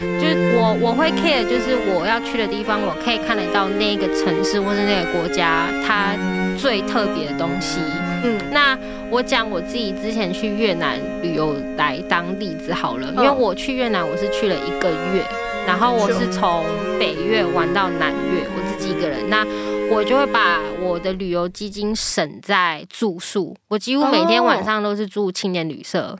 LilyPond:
<<
  \new Staff \with { instrumentName = "violin" } { \time 4/4 \tempo 4 = 91 c''4 f''2. | dis''2 ais'4 fis''4 | f''4 fis''4 dis''4 f''4~ | f''4 dis''2.~ |
dis''1~ | dis''2 f''2 | dis''2 cis''2~ | cis''4 c''2. | }
  \new Staff \with { instrumentName = "violin" } { \time 4/4 a'4. ais'8 c''4 ais'4~ | ais'4 gis'4 g'4 gis'4~ | gis'4 ais'4 gis'2~ | gis'1~ |
gis'1~ | gis'4 c''4 cis''2~ | cis''4 c''4 gis'4 f'4 | ais'8 g'8 gis'2. | }
  \new Staff \with { instrumentName = "viola" } { \time 4/4 f'4 c'4 f'8 dis'8 cis'4 | dis'1 | cis'2 c'4 cis'4~ | cis'4 c'2.~ |
c'1~ | c'4 gis'2 ais'4~ | ais'4 gis'8 fis'8 f'4 cis'4 | dis'1 | }
  \new Staff \with { instrumentName = "cello" } { \time 4/4 f4. g8 a4 ais4 | c'8 ais8 c'8 cis'8 dis'4 c'4 | cis'4 fis4 gis4 cis8 dis8 | f8 cis8 gis2.~ |
gis1~ | gis2 cis'8 c'8 ais8 gis8 | fis4 gis4 cis4 ais8 gis8 | g8 dis8 gis2. | }
>>